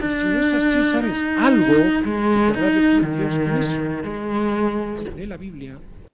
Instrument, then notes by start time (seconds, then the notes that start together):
cello
0.00 D4
1.01 D#4
2.04 G#3
2.54 D#4
3.01 D#3
4.03 G#3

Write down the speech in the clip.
Y si no es así, ¿sabes? Algo te querrá decir Dios con eso. Lee la Biblia,